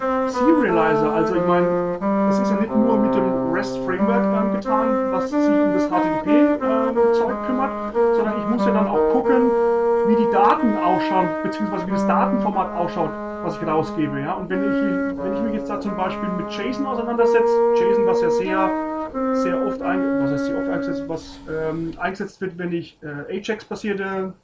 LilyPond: \new Staff \with { instrumentName = "bassoon" } { \time 4/4 \tempo 4 = 91 c'8 b8 a4 f4 g4 | c2 g4 c'4 | d'4 dis'8 d'8 c'8 ais8 gis4 | ais8 gis8 g8 dis8 ais2 |
dis'2 g4 gis4~ | gis2 cis'4 cis4 | gis2 ais2 | dis'4 c'4 cis'2 | }